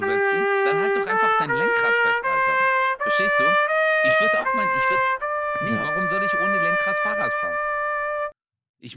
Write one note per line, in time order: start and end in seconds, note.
0.01 1.08 G4
1.08 1.45 A4
1.48 2.22 A#4
2.23 2.97 C5
2.99 3.68 D5
3.68 4.42 D#5
4.44 5.19 C5
5.21 8.32 D5